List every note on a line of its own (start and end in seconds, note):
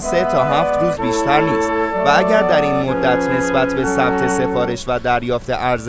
0.00 0.95 G#3
0.00 0.95 B3
0.00 0.97 B4
0.00 0.49 E5
0.49 0.96 D5
0.96 1.91 A3
0.96 1.93 E4
0.96 2.86 A4
0.96 1.90 C#5
1.90 2.85 F#3
1.90 2.36 A3
1.90 2.86 D5
2.36 2.84 B3
2.85 3.81 F3
2.85 4.75 C#4
2.85 3.81 G#4
2.85 3.80 B4
3.80 4.80 F#3
3.80 4.76 F#4
3.80 4.76 A4